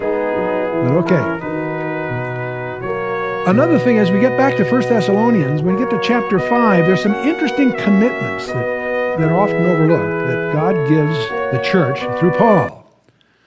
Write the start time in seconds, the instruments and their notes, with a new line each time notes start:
0.00 tuba G#3, trombone B3, horn D#4, trumpet G#4
0.36 tuba F#3
0.69 tuba E3, horn E4
1.06 trombone C#4, trumpet A#4
1.39 tuba D#3, trombone D#4, horn F#4, trumpet B4
2.09 tuba B2
2.81 tuba F#3, trombone A#3, trumpet C#5
3.50 tuba B2, trombone B3, trumpet D#5
5.63 tuba F#3, trombone A#3, trumpet C#5
6.35 trombone B3, tuba B3, trumpet D#5
7.04 tuba A#3, trombone C#4, trumpet F#5
7.41 trombone B3
7.74 trombone C#4, trumpet E5
8.46 tuba B3, trombone B3, trumpet D#5
9.17 tuba E3, horn G#4, trumpet E5
9.88 trombone E4, trumpet B4
10.56 tuba A3, horn A4, trumpet C#5
11.28 tuba A#3, trombone F#4, horn C#5
11.99 tuba B3, horn B4, trumpet D5